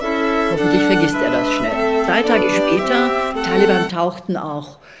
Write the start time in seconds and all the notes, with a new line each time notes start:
0.00 C#4 E4 A4 E5
0.56 D4 F#5
1.11 G#3 B4 E5
1.65 A3 C4 A4
2.23 B3 D4 D5
2.50 G4
2.78 C4 E5
3.34 A3 A4 F#5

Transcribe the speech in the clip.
hoffentlich vergisst er das schnell. Zwei Tage später, Taliban tauchten auch